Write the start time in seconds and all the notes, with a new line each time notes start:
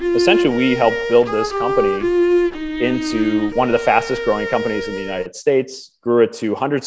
0.00 F4
0.48 A#4
1.26 G#4
1.50 G4
2.00 F4
2.53 D#4
3.51 A#4